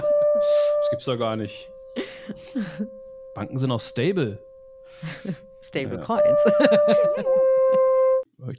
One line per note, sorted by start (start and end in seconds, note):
0.00 1.03 D5
1.03 6.15 C5
6.15 7.18 D5
7.23 8.23 C5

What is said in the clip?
Das gibt's doch gar nicht. Banken sind auch stable. Stable. Coins. Ich